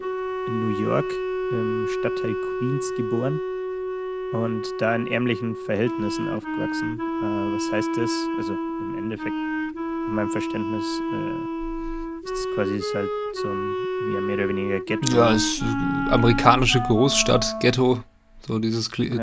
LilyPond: \new Staff \with { instrumentName = "clarinet" } { \time 4/4 \tempo 4 = 108 fis'1~ | fis'1~ | fis'2~ fis'8 e'4 dis'8~ | dis'8 e'2.~ e'8~ |
e'8 dis'4 e'2~ e'8~ | e'2 fis'4 gis'4 | fis'2~ fis'8. e'16 dis'4 | cis'2 b8 a4. | }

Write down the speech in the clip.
in New York im Stadtteil Queens geboren und da in ärmlichen Verhältnissen aufgewachsen. Äh, was heißt das? Also im Endeffekt, nach meinem Verständnis, äh, ist das quasi ist halt so ein ja, mehr oder weniger Ghetto. Ja, es ist amerikanische Großstadt, Ghetto, so dieses Kli Ja.